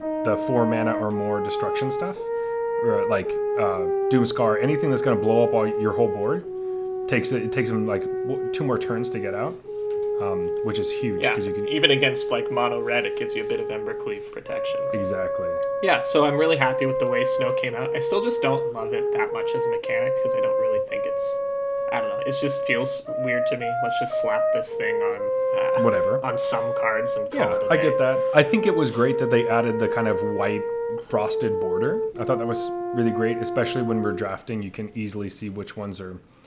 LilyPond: \new Staff \with { instrumentName = "horn" } { \time 4/4 \tempo 4 = 56 dis'4 gis'4 ais'4 gis'8 g'8 | gis'2 fis'2~ | fis'4 gis'2.~ | gis'4. cis''2 c''8~ |
c''8 ais'4 gis'8 ais'8 c''4 cis''8~ | cis''4. dis''8 f''8 dis''8 ais'8 c''8~ | c''8 cis''4 c''4 a'8 ais'4~ | ais'4 a'4 f'2 | }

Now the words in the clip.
the four mana or more destruction stuff, or like uh, Doomskar, anything that's going to blow up all your whole board, takes it, takes them like two more turns to get out, um, which is huge yeah. because you can Even against like mono red, it gives you a bit of Embercleave protection. Right? exactly. Yeah, so I'm really happy with the way Snow came out. I still just don't love it that much as a mechanic because I don't really think it's. I don't know. It just feels weird to me. Let's just slap this thing on uh, Whatever. on some cards and call Yeah, it a I get that. I think it was great that they added the kind of white frosted border. I thought that was really great, especially when we're drafting. You can easily see which ones are